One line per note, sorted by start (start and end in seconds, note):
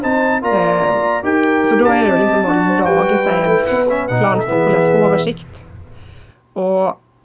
0.00 0.42 C4
0.00 0.42 D#4
0.00 0.41 C5
0.00 0.43 A5
0.42 1.23 A#3
0.42 1.22 F4
0.42 1.24 D5
0.42 1.24 A#5
1.22 1.84 D#4
1.22 2.44 G4
1.22 2.05 A#4
1.22 1.84 G5
1.84 2.06 D4
1.84 2.84 A5
2.06 2.44 C4
2.06 2.46 D#5
2.44 2.85 D4
2.44 3.25 F#4
2.44 2.66 D5
2.67 2.77 C5
2.77 2.86 D5
2.84 3.45 G3
2.84 4.28 B4
2.84 3.65 G5
3.25 3.86 E4
3.45 3.65 A3
3.65 4.09 B3
3.65 3.86 F#5
3.89 4.09 C#4
3.89 4.07 E5
4.07 4.47 B2
4.07 4.46 D#4
4.07 4.37 F#5
4.31 4.50 A4
4.39 5.30 E5
4.46 5.29 E3
4.46 5.27 B3
4.46 5.31 G#4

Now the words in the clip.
Um, så da er det jo liksom å lage seg en plan for hvordan få oversikt. Og